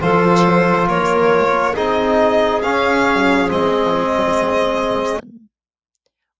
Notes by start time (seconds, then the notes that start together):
0.00 F3 F4 A4 C5
0.87 A#3 A#4 C#5
1.72 C4 D#4 G#4 D#5
2.62 C#4 F5
3.48 G#3 C4 D#5